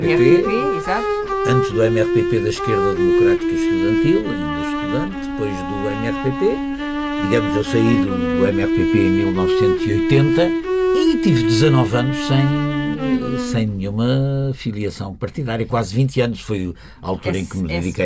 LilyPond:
\new Staff \with { instrumentName = "viola" } { \time 4/4 \tempo 4 = 141 f'4 g'4 gis'4 g'4 | f'2 g'4 f'4 | e'2 d'2 | cis'1 |
d'2 cis'4 b4 | e'2 fis'4 e'4~ | e'4 fis'4 e'2 | d'2~ d'8 c'8 b4 | }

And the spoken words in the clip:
Do MRPP, exato. Antes do MRPP da Esquerda Democrática Estudantil, ainda estudante, depois do MRPP. Digamos, eu saí do, do MRPP em 1980 e tive 19 anos sem, sem nenhuma filiação partidária, quase 20 anos foi a altura esse, em que me dediquei